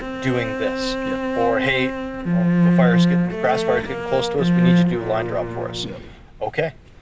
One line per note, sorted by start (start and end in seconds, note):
0.00 2.24 C4
2.24 3.31 F3
3.31 3.84 A3
3.84 4.38 A#3
4.39 4.92 F3
4.92 5.98 A#2